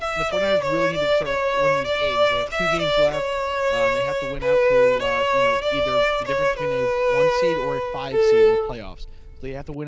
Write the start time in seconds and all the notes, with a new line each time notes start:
0.00 E5
0.31 D5
0.62 C#5
0.93 D5
1.25 C#5
1.84 D5
2.51 E5
2.78 D5
3.12 C#5
4.41 B4
5.00 C#5
5.62 D5
6.25 C#5
6.56 B4
8.10 A4